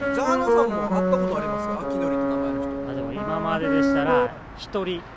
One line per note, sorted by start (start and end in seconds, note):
0.00 0.22 C#4
0.23 0.45 C4
0.45 0.68 A#3
0.68 0.89 G#3
0.89 1.32 F#3
1.32 1.77 G#3
1.80 3.14 C#3
3.14 3.59 G#3
3.61 4.05 C#4
4.05 4.27 B3